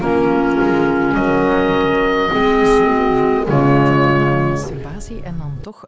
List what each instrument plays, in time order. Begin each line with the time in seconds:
0.00 double bass A#3, clarinet C#4, horn F4, oboe A#4
0.60 double bass G#3
1.14 double bass F#3, horn A#4, oboe D#5
2.30 double bass G#3, clarinet C4, horn G#4
2.87 horn F#4
3.47 double bass C#3, clarinet G#3, horn F4, oboe C#5